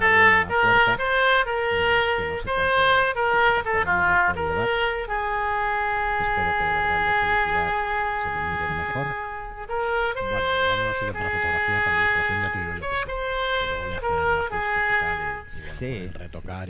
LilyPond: \new Staff \with { instrumentName = "oboe" } { \time 4/4 \tempo 4 = 124 a'4 ais'4 c''4 ais'4~ | ais'4 c''4. ais'4 a'8 | f'4 ais'4. gis'4.~ | gis'1~ |
gis'1 | ais'4 c''2 gis'4~ | gis'2~ gis'8 cis''8 c''4~ | c''4 ais'4 gis'2 | }